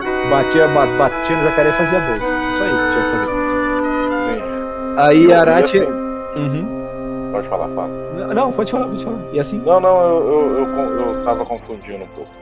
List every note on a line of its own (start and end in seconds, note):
0.00 1.10 D#4
0.00 1.10 F#4
0.00 2.76 B4
0.00 1.09 F#5
1.10 2.19 E4
1.10 2.18 E4
1.10 2.20 G#5
2.18 4.37 B3
2.18 3.28 D#4
2.18 3.27 F#5
2.76 3.29 A4
3.27 4.35 D4
3.27 11.45 G4
3.27 3.81 D5
3.83 4.10 D#5
4.10 4.36 F5
4.35 11.44 C4
4.35 6.56 C4
4.35 11.45 D#5
6.59 10.36 C3
10.36 11.45 C4